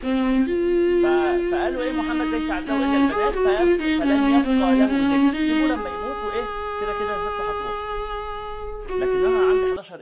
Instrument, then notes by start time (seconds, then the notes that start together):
viola
0.02 C4
0.47 F4
1.77 D#4
2.66 C#4
3.11 G#4
3.33 F#4
3.57 F4
3.79 D#4
4.01 C#4
4.44 C4
4.88 C#4
5.32 D#4
5.75 G#4
8.89 F#4